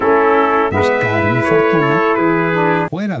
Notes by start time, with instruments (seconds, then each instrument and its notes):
0.00 tuba A3, saxophone C#4, trumpet E4 A4
0.71 tuba G#3, saxophone B3, trumpet B4 E5
1.09 saxophone E4
1.44 tuba A3, trumpet C#5
1.81 trumpet A4
2.14 tuba E3, trumpet G#4 B4
2.52 saxophone D4